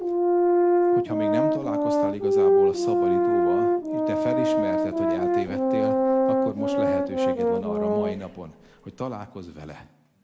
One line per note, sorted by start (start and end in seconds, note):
0.00 1.06 F4
1.06 1.60 D#4
1.62 2.17 D4
2.20 2.73 G4
2.73 3.81 F4
3.81 4.90 D#4
4.90 5.17 E4
5.18 5.45 F4
5.47 6.54 C4
6.54 7.09 C#4
7.09 7.35 C4
7.35 7.61 A#3
7.61 8.16 G#3